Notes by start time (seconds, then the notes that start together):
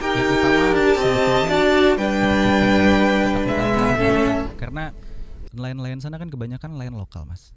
0.00 D#4 G4 A#4 G5
0.72 D4 A5
0.95 C4 D#5
1.47 D4 F#4 D5
1.96 G3 D4 B4 G5
3.46 G#3 E5
3.74 B3
3.95 A3 C#4 A4